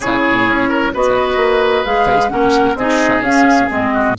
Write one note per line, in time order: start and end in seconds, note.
0.00 0.46 C#3
0.00 0.94 E4
0.00 0.68 G#4
0.00 0.93 C#5
0.47 0.93 C#4
0.68 0.92 A#4
0.93 1.36 B3
0.93 1.85 F#4
0.93 2.32 B4
0.93 1.85 D#5
1.36 1.82 A#3
1.85 2.31 G#3
1.85 2.28 G#4
1.85 2.29 F5
2.28 2.74 A#3
2.28 2.75 C#4
2.28 2.78 A#4
2.28 2.75 F#5
2.74 3.20 C4
2.74 3.23 D#4
2.74 3.93 G#4
2.74 3.22 D#5
3.20 3.66 C#4
3.20 3.69 C#4
3.20 3.69 F5
3.69 4.15 G#3
3.69 4.15 C4
3.69 4.15 D#5
3.93 4.15 F#4